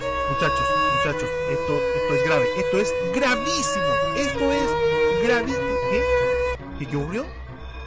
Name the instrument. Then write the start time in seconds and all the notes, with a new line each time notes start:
violin
0.00 C#5
1.10 B4
3.29 C#5
4.34 A#4
5.48 B4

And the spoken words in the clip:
muchachos, muchachos, esto, esto es grave. Esto es gravísimo. Esto es gravísimo. ¿Qué? ¿Qué, qué ocurrió?